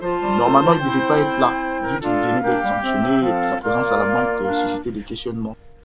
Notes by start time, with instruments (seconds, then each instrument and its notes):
0.00 bassoon F3, clarinet F4, oboe C5, flute A5
0.21 bassoon G3
0.43 bassoon A3
0.63 bassoon F3
0.79 bassoon C4, clarinet E4, flute G5
1.82 oboe A#4
2.00 bassoon D4, clarinet F4, oboe A4, flute F5
2.42 bassoon A#3, clarinet D4, oboe G4
2.62 bassoon G3, clarinet A#3
2.82 bassoon C4, clarinet C4, flute E5
3.00 bassoon C3
3.20 bassoon F3, oboe A4, flute F5
3.61 bassoon A#3, clarinet A#3, oboe F4, flute D5
4.40 clarinet D4, flute F5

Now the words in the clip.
normalement, il ne devait pas être là. Vu qu'il venait d'être sanctionné, sa présence à la banque euh, suscitait des questionnements.